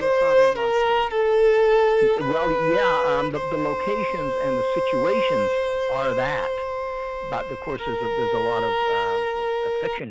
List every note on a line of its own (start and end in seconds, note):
0.00 0.55 C5
0.55 1.10 A#4
1.10 2.20 A4
2.20 3.31 B4
3.34 7.78 C5
7.78 9.99 A#4